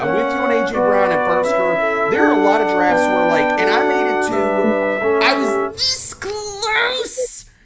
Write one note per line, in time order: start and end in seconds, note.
0.00 0.71 A#3
0.00 0.73 C#4
0.00 0.73 C#5
0.00 0.73 F#5
0.73 1.45 B3
0.73 1.45 F#4
0.73 1.79 B4
0.73 1.43 D5
1.43 2.16 C#4
1.43 2.14 E4
1.43 2.14 E5
1.79 2.86 A4
2.14 5.00 D4
2.14 2.88 D4
2.14 2.85 F#5
2.88 3.56 B3
2.88 3.60 B4
2.88 3.58 G5
3.56 4.27 A3
3.56 4.31 F#4
3.56 4.29 F#5
4.30 5.00 G3
4.30 5.02 B4
4.30 5.74 E5
5.00 5.71 A3
5.00 5.73 C#4
5.00 5.38 A4
5.38 5.73 G4